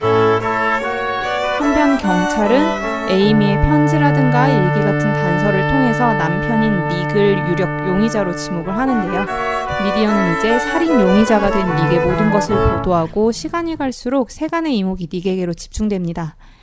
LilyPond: <<
  \new Staff \with { instrumentName = "violin" } { \time 4/4 \tempo 4 = 149 a'4 cis''2 d''4 | e''4 fis''4 e''2 | fis''1~ | fis''1~ |
fis''1~ | fis''2. e''4 | d''4 e''4 fis''4 e''8 d''8 | cis''4 b'2 a'4 | }
  \new Staff \with { instrumentName = "oboe" } { \time 4/4 e'4 a'4 cis''4. b'8 | a'8 g'8 fis'4 b'4 a'4~ | a'1~ | a'1~ |
a'1~ | a'2~ a'8 b'8 cis''4 | b'4 a'2 b'4~ | b'8 a'4. gis'4 e'4 | }
  \new Staff \with { instrumentName = "trombone" } { \time 4/4 cis'4 e'4 fis'2 | e'4 d'2 cis'4 | d'1~ | d'1~ |
d'1~ | d'4. e'8 fis'8 g'8 fis'4~ | fis'4 e'4 d'8 cis'8 b4 | cis'8 e'8 fis'8 b8 e'8 d'8 cis'4 | }
  \new Staff \with { instrumentName = "double bass" } { \time 4/4 a,4 a4 ais4 b4 | cis'4 d'4 g4 a4 | d1~ | d1~ |
d1~ | d2 d'4 ais4 | b4 cis'4 d'4 gis4 | a4 d4 e4 a,4 | }
>>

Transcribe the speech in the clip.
한편 경찰은 에이미의 편지라든가 일기 같은 단서를 통해서 남편인 닉을 유력 용의자로 지목을 하는데요. 미디어는 이제 살인 용의자가 된 닉의 모든 것을 보도하고 시간이 갈수록 세간의 이목이 닉에게로 집중됩니다.